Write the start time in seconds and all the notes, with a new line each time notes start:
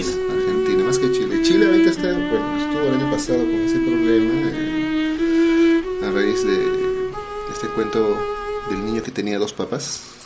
0.00 F#4
1.31 E4
1.96 D4
3.27 E4
4.52 D#4
5.18 E4
5.83 F#4
7.13 G#4